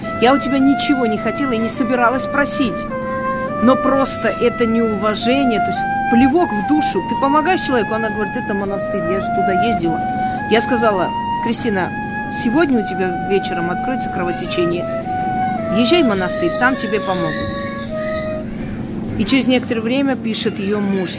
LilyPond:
\new Staff \with { instrumentName = "flute" } { \time 4/4 \tempo 4 = 104 e''4 f''4 e''4 d''4~ | d''4 c''4 d''4 e''4~ | e''4 f''4 g''4 gis''8 g''8 | ais''4 gis''2 dis''4 |
f''4 fis''4 gis''4 ais''4 | gis''2 fis''2~ | fis''4 dis''8 e''8 fis''4 e''4 | dis''4 cis''2 dis''4 | }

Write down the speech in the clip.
я у тебя ничего не хотела и не собиралась просить но просто это неуважение, то есть плевок в душу. Ты помогаешь человеку, она говорит, это монастырь, я же туда ездила. Я сказала, Кристина, сегодня у тебя вечером откроется кровотечение. Езжай в монастырь, там тебе помогут. И через некоторое время пишет ее муж.